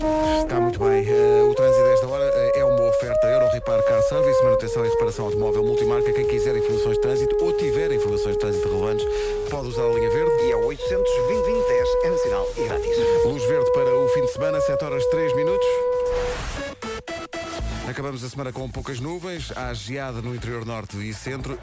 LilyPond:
\new Staff \with { instrumentName = "horn" } { \time 4/4 \tempo 4 = 117 dis'4 f'8 g'8 gis'4 c''4 | cis''2 dis''4 cis''4 | c''4 ais'4 gis'2~ | gis'1~ |
gis'2. ais'4~ | ais'4 b'2.~ | b'8 ais'16 gis'16 ais'4 b'2 | cis''4 b'2. | }